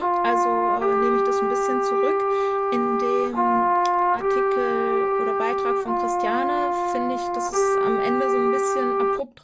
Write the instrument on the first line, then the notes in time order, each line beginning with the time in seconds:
trombone
0.00 F4
0.81 G4
3.36 F4
4.19 G4
5.86 F4
7.52 G4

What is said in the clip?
Also äh, nehme ich das ein bisschen zurück. In dem Artikel oder Beitrag von Christiane finde ich, dass es am Ende so ein bisschen abrupt